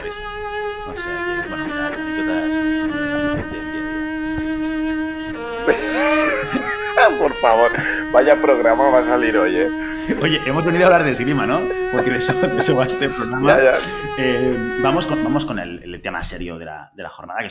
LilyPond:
\new Staff \with { instrumentName = "cello" } { \time 4/4 \tempo 4 = 124 gis'2 f'4 dis'8 d'8 | dis'2 d'4 dis'4~ | dis'2. ais4 | dis'4 gis'2 ais'8 f'8 |
dis'1~ | dis'4 gis'2 fis'4~ | fis'1 | gis'2 fis'8. e'16 dis'4 | }